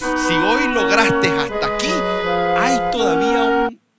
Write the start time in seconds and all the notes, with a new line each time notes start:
0.00 B3 D#4 F#4 B4
0.72 A#3 C#4 C#5
1.47 G#3 G#4 B4 D#5
1.85 F#3
2.21 F3 F5
2.94 A#3 C#4 A#4 F#5